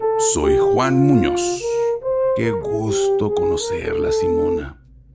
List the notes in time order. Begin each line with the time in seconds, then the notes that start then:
0.00 A4
0.41 G4
0.81 F4
1.60 A#4
2.01 C5
2.42 A#4
2.61 G#4
2.85 G4
3.24 G#4
3.60 A#4
3.83 A4